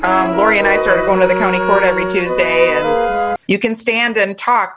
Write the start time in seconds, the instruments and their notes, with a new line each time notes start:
0.00 bassoon C#3, clarinet E4, oboe G#4, flute E5
0.32 oboe A#4
0.56 bassoon D#3, clarinet F#4, oboe B4, flute D#5
0.86 bassoon E3
1.10 bassoon F#3, oboe A#4, flute C#5
2.24 bassoon B3, oboe B4, flute D#5
2.81 bassoon A#3, clarinet G#4, flute F5
3.08 bassoon G#3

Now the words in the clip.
Um, Lori and I started going to the county court every Tuesday, and you can stand and talk.